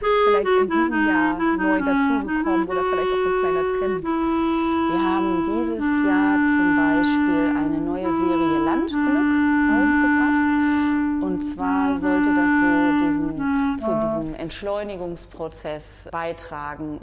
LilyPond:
\new Staff \with { instrumentName = "clarinet" } { \time 4/4 \tempo 4 = 135 gis'4 fis'8 e'8 dis'4 e'8 dis'8 | cis'4 dis'8 e'8 fis'2~ | fis'4 e'2.~ | e'4 d'2.~ |
d'2 e'2 | d'1~ | d'2 cis'4 d'4~ | d'2 cis'4 a4 | }